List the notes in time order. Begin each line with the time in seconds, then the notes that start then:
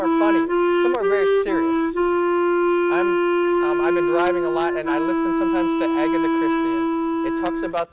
0.00 E4
0.47 F4
0.99 G4
1.45 E4
1.93 F4
4.82 E4